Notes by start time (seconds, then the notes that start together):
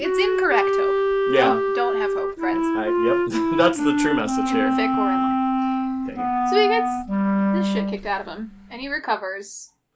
0.00 F#4
0.47 G4
2.37 E4
2.83 F4
3.29 E4
3.74 D4
4.23 C4
6.13 B3
7.04 G3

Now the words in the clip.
It's incorrect hope. yeah. Don't, don't have hope, friends. I, yep. That's the true message In here. the fic or in life. Dang. So he gets this shit kicked out of him, and he recovers,